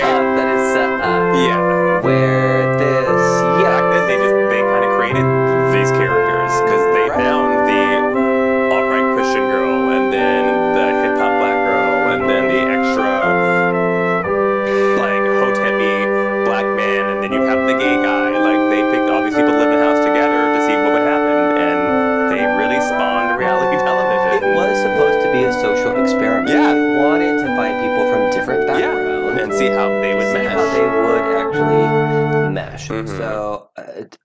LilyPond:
<<
  \new Staff \with { instrumentName = "trumpet" } { \time 4/4 \tempo 4 = 59 c''4. d''8 e''4 d''4~ | d''4 c''2 d''4 | e''4 g''2 f''4 | e''8 f''16 g''16 f''8 e''8 d''2~ |
d''4 e''8 fis''8 g''4 fis''4~ | fis''2 g''4 a''4 | g''4 fis''8 e''8 fis''4 g''4 | fis''4 e''2 fis''4 | }
  \new Staff \with { instrumentName = "horn" } { \time 4/4 g'4 a'8 b'8 c''2 | b'4 g'4 a'4 g'4~ | g'1~ | g'4 a'4 b'2~ |
b'4 c''2 d''4~ | d''2. c''4 | b'2 a'4 b'4 | fis'4 b'4 a'2 | }
  \new Staff \with { instrumentName = "trombone" } { \time 4/4 e'4 f'4 g'4 a'4 | g'8 f'8 e'4 f'4 d'4 | c'2 d'2 | c'2 g'2~ |
g'2. a'4~ | a'2 d'8 e'16 f'16 fis'4 | d'1~ | d'2 cis'4 a4 | }
  \new Staff \with { instrumentName = "tuba" } { \time 4/4 c'4 f4 c4 f4 | g4 c4 a4 b4 | c'2 b2 | c'4 f4 g2~ |
g4 c'8 d'8 dis'4 d'4~ | d'4. c'8 b4 fis4 | g8 a8 b8 c'8 d'4 b4 | a4 g4 a4 d4 | }
>>